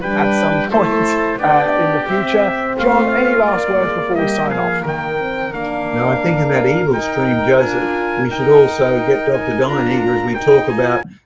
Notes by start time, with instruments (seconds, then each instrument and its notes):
0.00 double bass G3, horn D4, oboe B4, trumpet G5
0.69 double bass A3, horn E4, oboe A4, trumpet C5
1.37 double bass B3, horn D4, oboe G4, trumpet D5
2.06 horn C4, double bass C4, trumpet E5
2.76 double bass A3, oboe F4, trumpet F5
3.45 horn A#3, double bass A#3, trumpet D5
3.80 double bass G#3
4.14 double bass G3, oboe G4, trumpet D#5
4.48 double bass F3, oboe G#4, trumpet F5
4.82 double bass D#3, oboe A#4, trumpet G5
5.18 horn C4
5.52 double bass A#3, horn D4, trumpet F5
6.89 horn D#4, double bass D#4, trumpet G5
7.58 double bass D4, horn F4, trumpet G#5
8.29 double bass D#4, horn D#4, trumpet G5
9.32 trumpet G#5
9.64 double bass D4, horn F4, trumpet A#5
10.34 double bass D#4, horn D#4, trumpet G5
10.68 horn F4, trumpet G#5